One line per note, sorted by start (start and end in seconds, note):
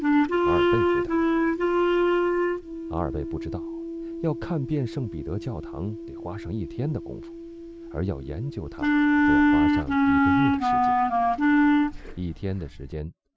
0.00 0.26 D4
0.28 1.06 F4
1.06 1.57 E4
1.57 2.59 F4
2.59 8.79 E4
8.79 9.83 D4
9.87 10.59 C#4
10.59 11.09 B3
11.09 11.35 A#3
11.38 11.89 D4